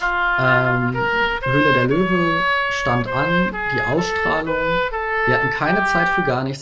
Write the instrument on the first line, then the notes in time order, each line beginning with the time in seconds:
oboe
0.00 F4
0.94 A#4
1.41 C5
1.89 C#5
3.06 C5
3.52 G#4
3.96 A4
4.46 B4
4.91 A4
5.62 G4